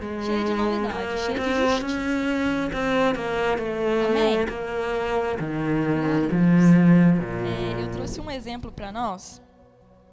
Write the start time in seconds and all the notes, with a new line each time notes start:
0.00 G#3
0.91 A#3
1.37 C4
1.81 C#4
2.72 C4
3.15 A#3
3.57 A3
4.48 A#3
5.39 D#3
6.31 F3
7.19 A#2